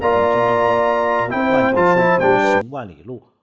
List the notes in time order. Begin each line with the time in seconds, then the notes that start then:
0.00 A#3 F4 D5 A#5
1.29 C4 E4 G5
1.36 C5
1.75 F3 F4 A5
1.97 E4
2.19 G3 D4 G5
2.42 B4